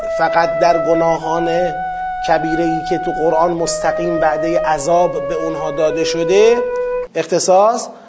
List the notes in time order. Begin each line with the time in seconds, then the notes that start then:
0.00 E5
1.19 F#5
3.56 D#5
4.74 C#5
5.87 B4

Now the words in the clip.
فقط در گناهان کبیره ای که تو قرآن مستقیم وعده عذاب به اونها داده شده اختصاص